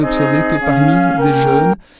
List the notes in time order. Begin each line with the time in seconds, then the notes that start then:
0.00 C4 D#4 G#4 D#5
0.59 C#4 F5
1.16 A#3 A#4 G5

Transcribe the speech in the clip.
observez que parmi des jeunes,